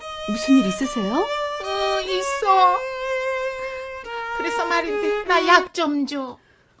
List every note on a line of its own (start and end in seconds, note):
0.00 0.81 D#5
0.83 1.63 D5
1.63 2.04 D#5
2.07 2.43 C#5
2.43 4.04 C5
4.04 4.85 A#4
4.85 5.26 G#4
5.26 5.66 F#4